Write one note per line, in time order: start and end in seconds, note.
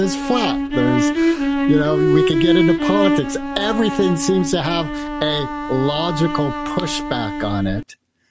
0.01 0.70 C#4
0.70 1.15 D4
1.15 1.36 E4
1.36 1.82 C#4
1.86 2.32 F#4
2.32 2.78 E4
2.79 3.21 D4
3.21 4.59 C#4
4.64 7.83 D4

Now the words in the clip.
is flat. There's, you know, we could get into politics. Everything seems to have a logical pushback on it.